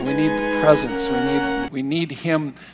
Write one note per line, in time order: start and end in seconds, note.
0.00 0.83 G#3
0.00 0.87 D#4
0.00 0.84 B4
0.00 0.87 G#5
0.84 1.68 A#3
0.84 1.68 C#4
0.84 1.67 A#4
0.84 1.68 F#5